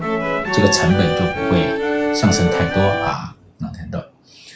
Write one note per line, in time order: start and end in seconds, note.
0.00 0.23 A3
0.00 0.44 C#4
0.00 0.19 A4
0.00 0.44 E5
0.19 0.45 G#3
0.19 0.42 B4
0.44 0.90 F#3
0.44 1.34 F#4
0.44 0.89 C#5
0.44 0.89 A5
0.89 1.34 B3
0.89 1.34 D5
0.89 1.78 G5
1.34 1.78 C#4
1.34 1.79 E4
1.34 2.24 A4
1.78 2.46 D4
1.78 2.24 D4
1.78 2.70 F#5
2.26 2.68 A4
2.26 3.13 D5
2.49 2.69 C4
2.68 3.13 B3
2.68 2.89 D4
2.68 3.13 G5
2.89 3.11 E4